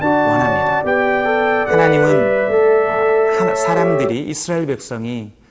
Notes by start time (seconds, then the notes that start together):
0.00 D4 F#4 D5 A5
0.41 C#4
0.84 B3 G4 G5
1.24 A4
1.66 A3 B4 F#5
2.06 G3 E5
2.48 A3 A4
3.33 C#5
3.73 G4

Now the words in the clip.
원합니다. 하나님은 아, 사람들이 이스라엘 백성이